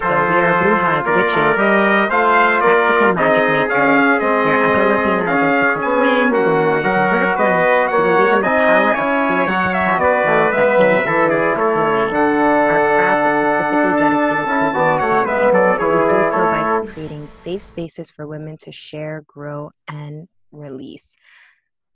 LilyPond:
<<
  \new Staff \with { instrumentName = "trumpet" } { \time 4/4 \tempo 4 = 114 c''2 d''4 dis''4 | f''4 d''4 dis''4 f''4 | dis''2 f''4 gis''4 | fis''2 dis''4 fis''4 |
gis''2 fis''8 e''8 d''4 | e''4. d''8 cis''4 fis''4~ | fis''2~ fis''8 a''4.~ | a''8 fis''8 e''8 d''8 cis''8 d''8 cis''4 | }
  \new Staff \with { instrumentName = "trumpet" } { \time 4/4 a'2 ais'2 | c''4 ais'4 gis'2~ | gis'1 | fis'4 ais'4 b'4 cis''4 |
dis''4 cis''2 b'4~ | b'4 a'8 gis'8 a'2~ | a'1 | d''8 cis''8 b'8 a'8 gis'4 a'4 | }
  \new Staff \with { instrumentName = "trombone" } { \time 4/4 f'2. g'4 | f'2 dis'4 cis'4 | c'2 cis'2~ | cis'4 fis'2. |
dis'4 e'4 fis'2 | b4 e'2 d'4~ | d'2.~ d'8 e'8 | fis'4 b4 e'2 | }
  \new Staff \with { instrumentName = "bassoon" } { \time 4/4 f2 ais8 a8 g4 | a4 ais4 c'4 cis'4 | gis2 cis'4 b4 | ais4 fis4 b4 ais4 |
c'4 cis'4 fis4 b8 a8 | gis8 fis8 e4 a4 d4~ | d2 d'4. cis'8 | b8 a8 gis8 fis8 e4 a4 | }
>>